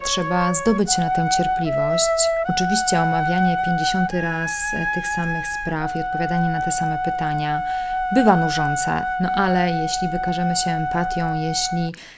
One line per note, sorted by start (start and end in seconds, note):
0.00 0.81 C#5
0.85 1.64 F#5
1.64 2.44 E5
2.44 4.08 F#5
4.08 5.72 G#5
5.78 11.89 F#5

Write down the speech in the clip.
trzeba zdobyć się na tę cierpliwość. Oczywiście omawianie 50 raz tych samych spraw i odpowiadanie na te same pytania bywa nużące, no ale jeśli wykażemy się empatią, jeśli